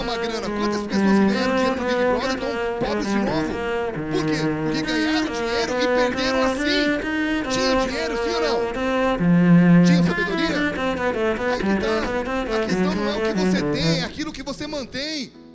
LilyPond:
\new Staff \with { instrumentName = "cello" } { \time 4/4 \tempo 4 = 137 ais4 gis4 g4 c'4 | b4 c'8 ais4 gis8 g8 dis8 | ais4 dis2 dis'4 | ais4 b4 c'4 d'4 |
dis'4 c'4 ais2 | c'4 f2 f'8 e'8 | d'8 c'8 b8 a8 b8 g8 a8 b8 | c'8 a8 fis8 gis8 a8 fis8 d8 e8 | }